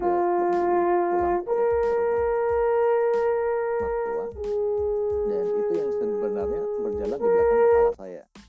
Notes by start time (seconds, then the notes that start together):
0.00 F4
1.46 A#4
4.35 G#4
7.20 A#4